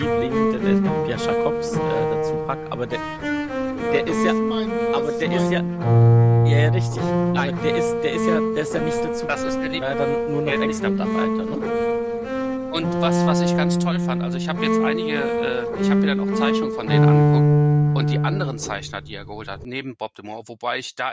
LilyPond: \new Staff \with { instrumentName = "double bass" } { \time 4/4 \tempo 4 = 103 ais8 a8 g8 dis8 ais4 dis4~ | dis4 dis'8 d'8 c'8 ais8 a4 | ais4 f4 ais,2 | f4 ais4 a4 ais4 |
c'4 ais4 a8 g8 a4 | ais4 c'4 f2~ | f4 a4 ais4 g4 | a4 d2. | }